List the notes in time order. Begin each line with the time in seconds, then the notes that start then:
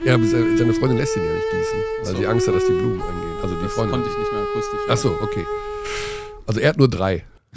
0.00 E4
0.85 A4
2.13 F#4
2.98 G#4